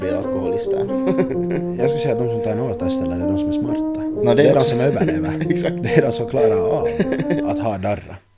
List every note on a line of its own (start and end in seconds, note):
0.00 0.21 D4
0.23 0.44 C4
0.44 0.64 A#3
0.64 0.87 G3
0.87 1.32 C4
1.33 1.77 F3
1.78 2.78 A#3
2.79 3.20 C4
3.20 3.65 D4
3.67 4.12 D#4
4.15 4.54 G#3
4.54 4.99 A#3
4.99 5.43 D#3
5.43 5.87 F3
5.87 6.32 A#3
6.35 6.78 A3
6.78 7.00 A#3
7.02 7.22 C4
7.22 7.64 D4